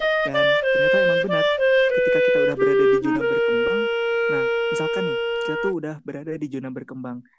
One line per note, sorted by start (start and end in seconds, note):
0.00 0.31 D#5
0.32 0.62 D5
0.62 1.26 C5
1.28 1.58 D5
1.58 1.90 C5
1.90 2.54 B4
2.56 3.01 G4
3.01 3.17 D#4
3.19 5.73 A#4